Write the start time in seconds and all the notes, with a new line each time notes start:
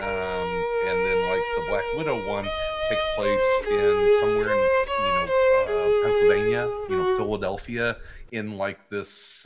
0.00 A#4
2.43 D#5
3.22 C5
3.64 G#4
4.46 C5
4.86 C#5
5.27 C5
5.66 G#4
6.88 F#4